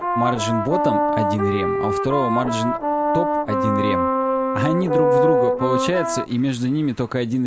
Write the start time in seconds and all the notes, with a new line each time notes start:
0.00 F4
0.36 E4
0.68 D4
1.38 G4
2.09 F4
2.46 E4
2.80 D4
3.46 C4
4.87 B3
5.57 C4
5.92 E4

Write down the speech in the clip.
margin bottom один рем, а у второго margin top один рем. А они друг в друга получаются, и между ними только один